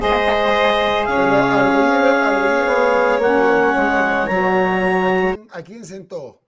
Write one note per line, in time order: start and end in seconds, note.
0.00 1.07 G#3
0.00 3.21 G#4
0.00 1.08 C5
0.00 1.04 D#5
1.04 2.67 C#4
1.04 5.35 C#5
1.04 3.19 F5
2.67 3.18 B3
3.18 3.72 A#3
3.18 4.29 C#4
3.18 4.27 F#5
3.76 4.29 G#3
4.27 5.35 F#3
4.27 5.35 F#4
4.27 5.34 A#5